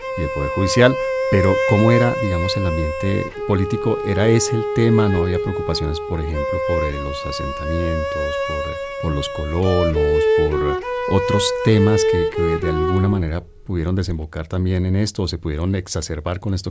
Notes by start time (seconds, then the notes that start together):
0.00 C5
3.33 G#4
6.33 C5
6.92 C#5
9.62 D5
9.93 A4
10.51 F#4
10.81 B4
11.71 A4
12.33 G#4
12.61 F#4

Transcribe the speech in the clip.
y el Poder Judicial. Pero ¿cómo era, digamos, el ambiente político? ¿Era ese el tema? ¿No había preocupaciones, por ejemplo, por los asentamientos, por, por los colonos, por otros temas que, de alguna manera pudieron desembocar también en esto o se pudieron exacerbar con esto